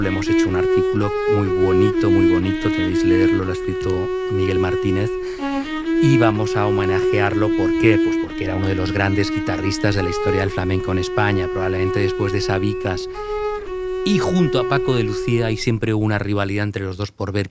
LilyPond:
\new Staff \with { instrumentName = "viola" } { \time 4/4 \tempo 4 = 123 dis'8 e'8 fis'4 gis'4 fis'4 | e'4 dis'4 e'4 fis'4~ | fis'2. cis'8 dis'8 | e'4 fis'2 e'4~ |
e'4 dis'2.~ | dis'8 gis'4 fis'2~ fis'8~ | fis'2. gis'4 | fis'1 | }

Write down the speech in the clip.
Le hemos hecho un artículo muy bonito, muy bonito. Debéis leerlo, lo ha escrito Miguel Martínez. Y vamos a homenajearlo, ¿por qué? Pues porque era uno de los grandes guitarristas de la historia del flamenco en España, probablemente después de Sabicas y junto a Paco de Lucía hay siempre una rivalidad entre los dos por ver